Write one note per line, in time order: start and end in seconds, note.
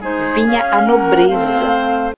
0.00 0.44 G#3
0.00 0.44 D#4
0.00 0.85 G#4
0.00 0.45 C5
0.44 0.86 C#4
0.44 1.28 C#4
0.44 0.87 F5
0.85 1.30 A#3
0.85 1.27 A#4
0.85 1.27 F#5
1.27 2.14 A3
1.27 2.13 C4
1.27 2.14 C5
1.27 2.12 F5